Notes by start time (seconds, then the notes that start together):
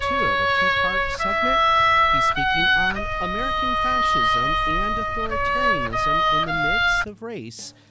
0.00 C#5
1.18 E5
2.35 F#5
2.94 D#5
5.29 C#5
5.92 D#5
6.46 F5